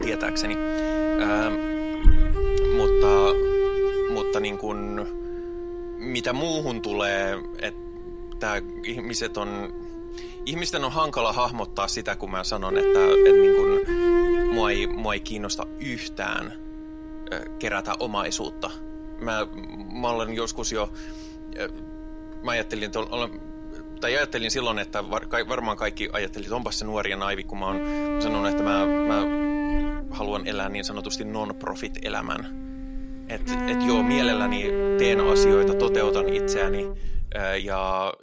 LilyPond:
\new Staff \with { instrumentName = "viola" } { \time 4/4 \tempo 4 = 52 dis'2 g'2 | f'1~ | f'2. g'4 | f'4 dis'2.~ |
dis'1~ | dis'1 | d'2 c'2~ | c'4 b4 g2 | }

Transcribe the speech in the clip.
tietääkseni. Ö, mutta mutta niin kuin, mitä muuhun tulee, että ihmiset on, ihmisten on hankala hahmottaa sitä, kun mä sanon, että, että niin kuin, mua ei, mua ei kiinnosta yhtään kerätä omaisuutta. Mä, mä olen joskus jo, mä ajattelin, tai ajattelin silloin, että var, varmaan kaikki ajattelivat, että onpas se nuori ja naivi, kun mä oon mä sanonut, että mä, mä haluan elää niin sanotusti non-profit-elämän. Että et joo, mielelläni teen asioita, toteutan itseäni ja,